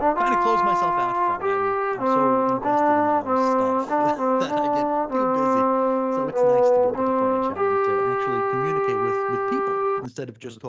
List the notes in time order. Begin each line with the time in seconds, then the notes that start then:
0.00 D4
0.15 F4
1.40 G4
1.99 C4
2.63 D4
3.24 C4
3.89 D4
4.17 C4
4.47 D4
5.08 C4
6.31 B3
6.94 C4
7.55 G4